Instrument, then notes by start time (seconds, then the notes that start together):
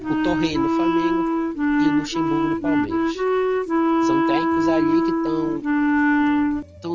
clarinet
0.00 D#4
0.51 E4
1.54 D4
2.12 E4
2.60 D4
2.87 E4
3.14 F#4
3.65 E4
5.60 D4